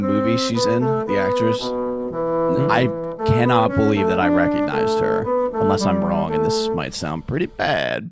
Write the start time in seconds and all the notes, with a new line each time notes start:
0.00 C4
0.53 B3
0.79 A3
1.06 B3
1.59 B2
2.11 E3
3.18 A3
3.43 B3
3.67 C#4
3.95 A3
4.19 D4
4.71 A3
5.23 B3
5.52 A3
5.78 G3
6.27 A3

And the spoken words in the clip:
movie she's in? The actress. No. I cannot believe that I recognized her. Unless I'm wrong, and this might sound pretty bad,